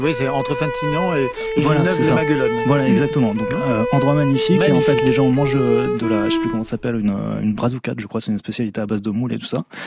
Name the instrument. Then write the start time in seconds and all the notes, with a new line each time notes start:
violin
0.00 B4
1.35 A4
3.35 B4
4.32 A4
5.35 G#4
6.01 E4